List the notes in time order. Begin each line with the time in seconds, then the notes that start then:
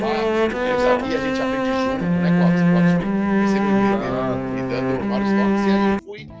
0.00 A3
0.52 B3
1.00 C4
2.00 F3
3.03 G3
4.00 C3
5.00 G3